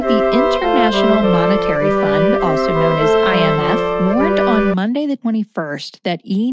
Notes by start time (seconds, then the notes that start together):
0.00 C4 G4 C5 E5
0.30 B3
0.60 A3 F4 F5
0.90 G3 G4 E5
1.19 F3 A4 D5
1.79 G3 G4 B4
2.38 C4 C5 E5
2.73 B3
2.96 A3 A4
3.28 G3
3.55 F3 D5
4.16 G3 G4 B4